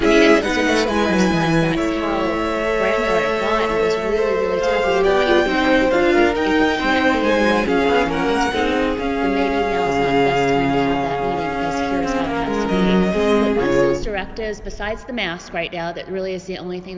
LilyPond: <<
  \new Staff \with { instrumentName = "violin" } { \time 4/4 \tempo 4 = 137 e''4 fis''4 gis''2 | e''1~ | e''2~ e''8 f''4 g''8~ | g''4. f''4 g''4.~ |
g''8 gis''4 f''4 fis''4.~ | fis''8 f''2.~ f''8~ | f''1~ | f''4 dis''2 cis''4 | }
  \new Staff \with { instrumentName = "violin" } { \time 4/4 gis'4 b'2. | cis''1~ | cis''4. c''2 d''8~ | d''8 c''4. ais'4. c''8~ |
c''4. gis'4 ais'4 gis'8~ | gis'1~ | gis'1 | ais'2 gis'2 | }
  \new Staff \with { instrumentName = "viola" } { \time 4/4 e'4 dis'4 e'2~ | e'2 a'2~ | a'2~ a'8 gis'8 g'4 | f'8 dis'4 f'4 dis'4.~ |
dis'4. cis'2 dis'8~ | dis'8 cis'2.~ cis'8~ | cis'1~ | cis'2 c'4 f'4 | }
  \new Staff \with { instrumentName = "cello" } { \time 4/4 cis'4 b8 a8 gis8 fis8 e4 | a1~ | a2.~ a8 b8~ | b8 c'4 d'4 dis'4 c'8~ |
c'8 gis4 cis'8 b8 ais4 c'8~ | c'8 cis'2 cis4.~ | cis2 cis'4. c'8 | ais8 gis8 fis4 gis4 cis4 | }
>>